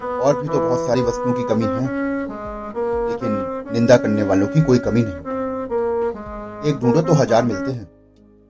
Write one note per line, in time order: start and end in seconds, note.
0.00 0.43 B3
0.46 0.92 E3
0.92 1.59 B3
1.59 1.82 C4
1.83 2.28 C#4
2.28 2.73 G#3
2.73 3.19 A#3
3.19 3.64 C4
3.64 5.23 C#4
5.23 5.68 C4
5.68 6.13 A#3
6.13 6.81 G#3
6.81 7.02 A#3
7.02 7.25 C4
7.26 7.48 G#3
7.48 7.70 C#4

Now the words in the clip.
और भी तो बहुत सारी वस्तुओं की कमी है, लेकिन निंदा करने वालों की कोई कमी नहीं। एक ढूंढो तो हज़ार मिलते हैं।